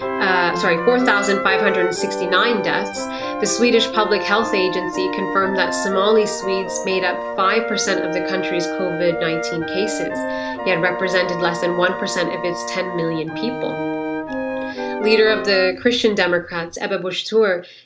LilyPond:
<<
  \new Staff \with { instrumentName = "trumpet" } { \time 4/4 \tempo 4 = 122 c''4. d''8 e''4 fis''4 | g''1 | a''2 ais''4 a''4 | ais''2. f''4 |
g''2~ g''8 f''4 g''8~ | g''8 a''4 ais''2~ ais''8~ | ais''2. g''4~ | g''4 gis''4 g''8 f''8 dis''8 f''8 | }
  \new Staff \with { instrumentName = "horn" } { \time 4/4 g'4 a'8 b'8 c''2 | b'2 c''2~ | c''2 ais'4 dis''4~ | dis''4 d''8 c''8 d''2 |
dis''2~ dis''8 d''4 dis''8~ | dis''4. d''2~ d''8~ | d''2. ais'4~ | ais'4 c''4 g'2 | }
  \new Staff \with { instrumentName = "trombone" } { \time 4/4 e'4 f'4 g'4 a'4 | d'2 e'8 f'8 g'8 e'8 | f'2. dis'8 f'8 | g'4 f'8 dis'8 f'4 ais'4~ |
ais'1~ | ais'8 c''4 f'2~ f'8~ | f'2. dis'4~ | dis'2 d'4 c'4 | }
  \new Staff \with { instrumentName = "tuba" } { \time 4/4 c'4 f4 c'4 a4 | g2 c'8 d'8 e'8 c'8 | f'4 dis'4 d'4 c'4 | ais1 |
dis'2~ dis'8 ais4 dis'8 | d'8 c'4 ais2~ ais8~ | ais2. dis4 | dis'4 c'4 b4 c'4 | }
>>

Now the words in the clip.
uh, sorry, 4,569 deaths, the Swedish Public Health Agency confirmed that Somali Swedes made up 5% of the country's COVID 19 cases, yet represented less than 1% of its 10 million people. Leader of the Christian Democrats, Ebba Thor,